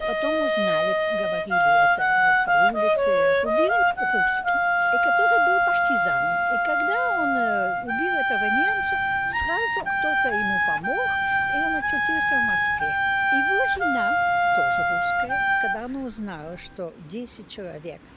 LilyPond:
\new Staff \with { instrumentName = "clarinet" } { \time 4/4 \tempo 4 = 122 dis''2. f''4 | fis''4 f''8 dis''8 cis''4 dis''8 f''8 | fis''4 f''2.~ | f''1 |
g''2. ais''4 | g''4 gis''4 g''2 | gis''2 g''2 | f''2. g''4 | }